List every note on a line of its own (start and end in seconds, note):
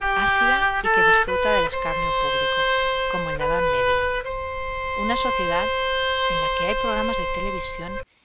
0.00 0.83 G4
0.83 1.25 A4
1.27 1.69 B4
1.71 3.39 C5
3.39 4.23 B4
4.24 8.03 C5